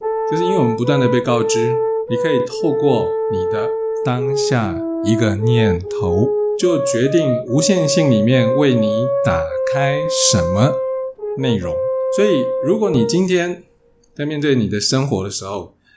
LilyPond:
\new Staff \with { instrumentName = "horn" } { \time 4/4 \tempo 4 = 145 a'2 b'4 a'4~ | a'4 b'4 a'2~ | a'2 gis'4 e'4~ | e'4 a'4 gis'2 |
cis''4 dis''4 cis''2 | c''4 cis''2 c''4~ | c''2. gis'8 ais'8 | c''2. ais'4 | }